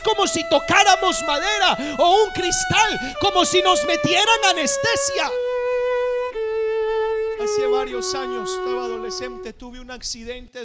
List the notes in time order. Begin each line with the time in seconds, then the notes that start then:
0.00 E5
2.10 F#5
3.15 D5
4.23 C#5
5.27 B4
6.33 A4
7.37 G#4
7.90 F#4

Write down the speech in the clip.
como si tocáramos madera o un cristal, como si nos metieran anestesia. Hace varios años, estaba adolescente, tuve un accidente